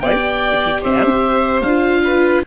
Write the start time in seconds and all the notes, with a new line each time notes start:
0.00 B3 G4 D5 G5
0.81 C4 C5 E5
1.61 D4 F5
1.67 F4
2.04 B4